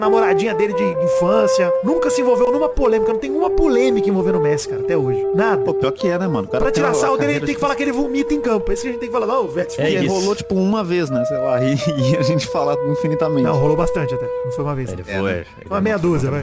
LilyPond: \new Staff \with { instrumentName = "horn" } { \time 4/4 \tempo 4 = 130 g'4 a'8 b'8 c''2 | b'2 a'4 g'4~ | g'4 a'4 g'2~ | g'4 c''8 ais'8 a'2 |
ais'1~ | ais'1 | dis''4. d''8 c''4 b'4~ | b'1 | }